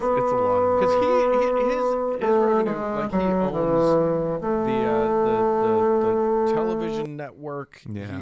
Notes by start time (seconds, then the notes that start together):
0.00 B3
2.20 A3
2.64 G#3
3.11 F#3
3.51 E3
4.40 A3